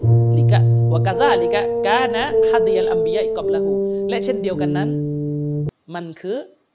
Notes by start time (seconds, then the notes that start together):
0.01 A#2
1.11 A#3
2.29 A3
3.40 G3
4.52 D3